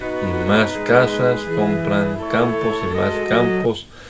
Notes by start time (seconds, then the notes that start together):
0.00 B3 D#4 F#4 B4
0.73 G#3 G#4
1.46 E3 E4
2.17 A3 A4 C#5
2.92 G#3 F#4 D#5
3.29 F#3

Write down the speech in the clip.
y más casas, compran campos y más campos